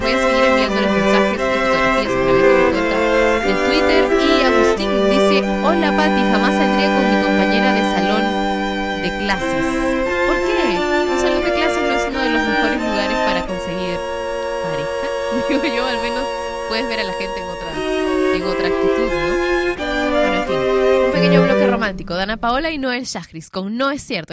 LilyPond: <<
  \new Staff \with { instrumentName = "violin" } { \time 4/4 \tempo 4 = 88 e''4 d''4 e''4 c''4 | f''2 e''4 d''4 | g''1~ | g''2~ g''8. a''4~ a''16~ |
a''8. f''4 g''4 a''4 ais''16~ | ais''1~ | ais''1 | gis''4 g''8 f''8 dis''4 d''4 | }
  \new Staff \with { instrumentName = "violin" } { \time 4/4 c''4 b'4 c''4 g'4 | c''4 g'4. a'8 b'4~ | b'1~ | b'4.~ b'16 c''2 d''16~ |
d''4.~ d''16 ais'4 dis''4 cis''16~ | cis''1~ | cis''2 dis''8 cis''8 c''4~ | c''4 d''4 c''4. b'8 | }
  \new Staff \with { instrumentName = "viola" } { \time 4/4 g'2. e'4~ | e'4 d'4 e'8 f'8 g'4 | d'1~ | d'4.~ d'16 e'4 f'4~ f'16~ |
f'4.~ f'16 dis'2 f'16~ | f'1~ | f'2 fis'4 g'4 | f'4 d'4 g'4 gis'8 g'8 | }
  \new Staff \with { instrumentName = "cello" } { \time 4/4 c'4 g4 c'4 c8 b8 | a4 b4 c'4 g4~ | g1~ | g4.~ g16 c'4 f'8 e'8 d'16~ |
d'16 c'8 ais4 dis'8 d'8 c'4 ais16~ | ais1~ | ais2 dis'4 e'4 | f'4 b4 c'4 f8 g8 | }
>>